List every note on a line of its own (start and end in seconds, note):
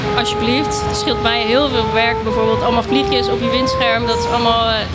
0.00 1.68 G#4
1.68 2.25 A4
2.25 2.83 B4
2.83 3.40 G4
3.40 3.98 C5
3.98 4.56 A#4